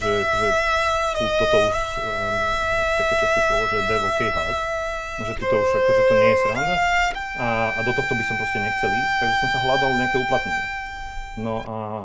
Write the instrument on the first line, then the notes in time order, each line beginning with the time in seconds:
violin
0.01 E5
1.14 D#5
1.72 E5
5.41 C5
6.55 F5
7.14 G5